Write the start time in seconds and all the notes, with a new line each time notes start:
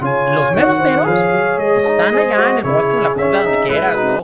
0.00 C#3 F4 C#5 G#5
0.53 D#3 F#4 F#5
0.78 C5
1.03 F3 G#4 C#5 F5
1.31 F#3
1.56 G#3 D#5
1.86 D#4
2.12 G#4 C5
2.36 F#4
2.61 C#3 E4 G#4 C#5
3.15 C#4 E5
3.44 D#4
3.69 G#3 E4 B4
3.93 D#4 F#4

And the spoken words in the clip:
los meros meros pues están allá en el bosque o en la jungla, donde quieras, ¿no?